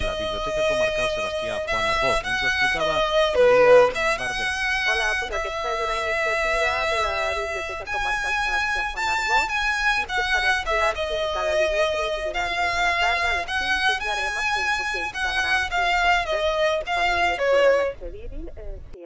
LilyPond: \new Staff \with { instrumentName = "violin" } { \time 4/4 \tempo 4 = 107 dis''2. e''4 | fis''4 dis''4 b'4 e''8 fis''8~ | fis''4. e''2~ e''8~ | e''2 gis''2 |
a''4 gis''4 fis''4 e''8 dis''8~ | dis''2 f''2 | fis''4 gis''2 fis''4 | f''4 dis''4 f''4 cis''4 | }